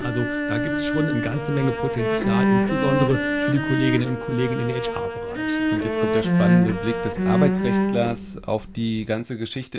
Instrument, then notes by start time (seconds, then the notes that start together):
cello
0.00 D4
1.32 A#3
1.98 A3
2.23 G3
2.68 C4
3.11 D4
3.55 D#4
4.00 A#3
5.35 D#4
5.80 A3
6.23 F3
6.71 A#3
7.16 F#3
7.57 G3